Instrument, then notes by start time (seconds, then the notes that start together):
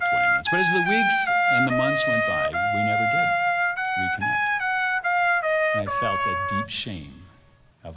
trumpet
0.00 F5
0.45 G#5
0.86 G5
1.26 F5
1.68 D#5
2.53 F5
3.76 F#5
4.20 G#5
4.59 F#5
5.03 F5
5.42 D#5
5.86 C#5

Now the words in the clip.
20 minutes, but as the weeks and the months went by, we never did reconnect. And I felt that deep shame of